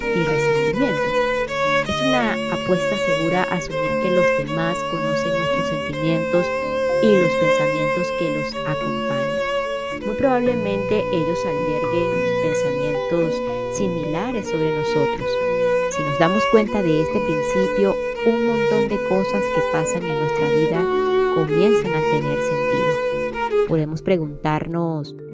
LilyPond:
\new Staff \with { instrumentName = "violin" } { \time 4/4 \tempo 4 = 81 ais'4 b'4 cis''8 dis''8 cis''4~ | cis''4 c''4 cis''2 | c''2.~ c''8 cis''8~ | cis''4. b'2~ b'8~ |
b'2.~ b'8 ais'8~ | ais'8 b'4 cis''4 b'4.~ | b'8 ais'4 b'4. ais'4 | fis'4 gis'8 ais'8 b'4. ais'16 gis'16 | }